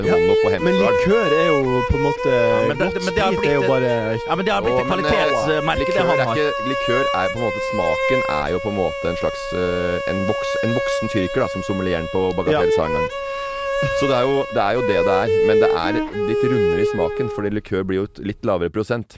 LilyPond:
\new Staff \with { instrumentName = "violin" } { \time 4/4 \tempo 4 = 110 a'4 b'4 cis''4 b'8 ais'8 | b'4 ais'2.~ | ais'8 cis''2 c''4 cis''8~ | cis''4. c''2 cis''8~ |
cis''1~ | cis''2. a'8 b'8 | cis''2. b'4 | a'4 dis'8 gis'2~ gis'8 | }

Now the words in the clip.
være en Ja, one-off på Men likør er jo på en måte men det- Godt men det sprit er jo bare Ja, men det har blitt et eh, kvalitetsmerke, det han er har. ikke, likør er på en måte Smaken er jo på en måte en slags eh, En, voks, en voksen tyrker, da, som sommelieren på Bagatell sa en gang. Så det er, jo, det er jo det det er. Men det er litt rundere i smaken, fordi likør blir jo et litt lavere prosent.